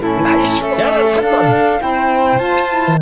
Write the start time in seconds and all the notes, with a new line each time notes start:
0.00 A2 C#4 E4 A4
0.61 A3 A4 E5
1.20 D4 F5
1.79 C4 E4 C5 G5
2.38 F4 A5
2.69 E4